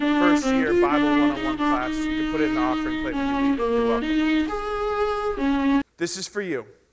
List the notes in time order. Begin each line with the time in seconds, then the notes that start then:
0.00 D4
0.42 C4
0.68 F4
0.89 D4
1.36 D#4
1.58 D4
1.80 D#4
3.11 C#4
3.58 A#3
4.02 D#4
4.48 G#4
5.37 C#4